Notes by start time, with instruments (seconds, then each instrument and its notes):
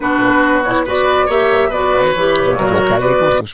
0.00 bassoon B3, clarinet D4, oboe F#4, flute B4
0.63 clarinet E4, flute C#5
0.84 clarinet F#4, oboe B4, flute D5
1.26 bassoon A#3, clarinet G4, oboe C#5, flute E5
1.68 bassoon B3, clarinet F#4, oboe B4, flute D5
2.04 flute C#5
2.16 bassoon E3, clarinet G4
2.57 bassoon F#3, clarinet F#4, oboe A#4
3.00 bassoon B3, oboe B4, flute D5